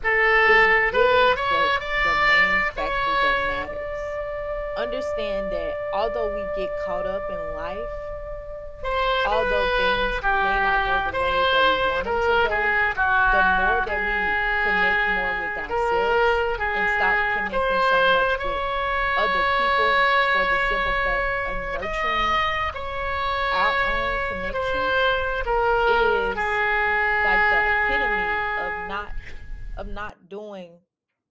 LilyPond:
\new Staff \with { instrumentName = "oboe" } { \time 4/4 \tempo 4 = 66 a'4 b'8 cis''8 d''4 cis''4 | d''1~ | d''4.~ d''16 c''8 b'4 g'8.~ | g'16 c''4 ais'8 gis'8 fis'4 gis'8.~ |
gis'4~ gis'16 ais'4 gis'4 c''8.~ | c''16 cis''2.~ cis''8. | dis''4 cis''2 c''4 | ais'4 gis'2. | }